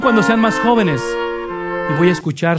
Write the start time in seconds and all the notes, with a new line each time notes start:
0.00 C#4 F4 A#4
0.34 C4 D#4 A4 C5
0.72 A#3 F4 A#4 C#5
1.47 F3 A4 C5
1.85 D#4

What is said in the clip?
cuando sean más jóvenes y voy a escuchar